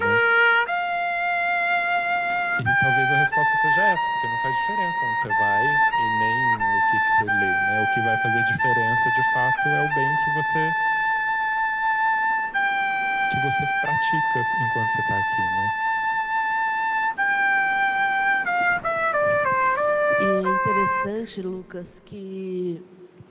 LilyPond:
\new Staff \with { instrumentName = "trumpet" } { \time 4/4 \tempo 4 = 91 ais'4 f''2. | g''4 a''4 ais''2 | a''4 ais''4 a''4 g''4~ | g''4 a''4. g''8 a''4~ |
a''2. g''4~ | g''4 a''2.~ | a''2 g''2 | f''8 e''8 d''8 c''8 d''4 c''4 | }